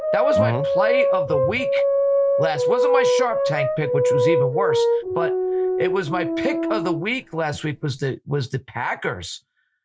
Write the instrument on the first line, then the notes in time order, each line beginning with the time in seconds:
horn
0.00 D#5
0.51 C#5
1.27 C5
1.56 C#5
2.54 B4
3.28 C#5
3.53 D#5
3.80 B4
4.52 A#4
5.02 F#4
6.05 E4